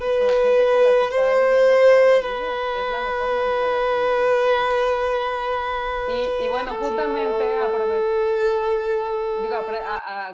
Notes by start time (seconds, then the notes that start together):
0.00 B4
1.11 C5
2.22 B4
6.69 A4